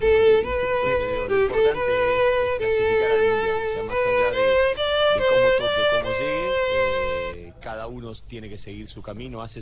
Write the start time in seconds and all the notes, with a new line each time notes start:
0.00 A4
0.43 B4
1.28 G4
1.52 A4
1.73 B4
2.58 A4
3.89 B4
4.31 C5
4.76 D5
5.18 C5
5.59 D5
6.03 C5